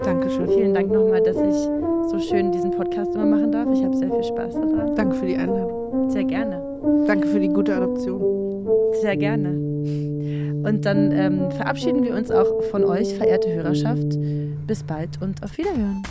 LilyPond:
\new Staff \with { instrumentName = "tuba" } { \time 4/4 \tempo 4 = 132 c'4 g4 a4 d'4 | e'4 f'2 d'4 | c'4 ais4 dis'8 d'8 c'4 | ais4 c'4 cis'4 d'4~ |
d'4 b4 g4 a4 | d1 | d'4 cis'4 b4 a4 | g4 a4 d2 | }